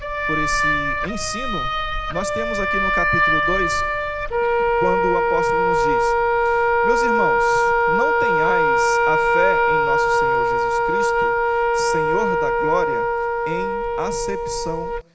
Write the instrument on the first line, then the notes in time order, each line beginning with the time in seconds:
oboe
0.00 D5
1.07 D#5
2.14 D5
4.30 A#4